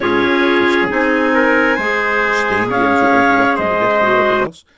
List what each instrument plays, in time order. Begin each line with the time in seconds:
0.00 bassoon C#4, clarinet F4 C#5, trumpet G#4
0.88 bassoon C4, clarinet D#4 G#5
1.34 trumpet A#4
1.76 bassoon G#3, clarinet G#4, trumpet C5
2.69 bassoon C#4, trumpet C#5, clarinet F5
3.56 bassoon G#3, trumpet C5, clarinet D#5
4.02 clarinet F#4